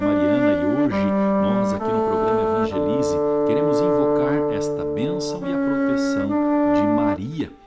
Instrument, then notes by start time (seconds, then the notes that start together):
bassoon
0.00 D4
0.90 G3
1.79 A3
2.69 D3
5.40 C#4
6.28 D4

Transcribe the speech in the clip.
mariana e hoje nós aqui no programa Evangelize queremos invocar esta bênção e a proteção de Maria,